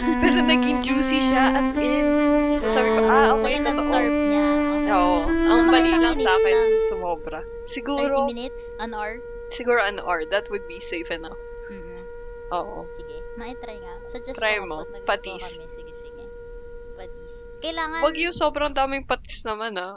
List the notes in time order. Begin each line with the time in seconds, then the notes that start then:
0.00 B3
0.85 C4
1.74 D4
2.61 A3
3.53 D4
5.26 E4
6.16 A4
7.03 A#4